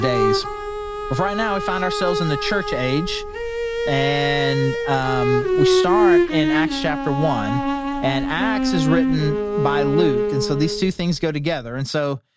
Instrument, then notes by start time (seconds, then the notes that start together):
viola
0.00 G4
0.43 G#4
3.34 A#4
5.03 G#4
5.45 F#4
5.86 F4
6.29 D#4
6.68 C#4
8.37 C4
9.18 G#3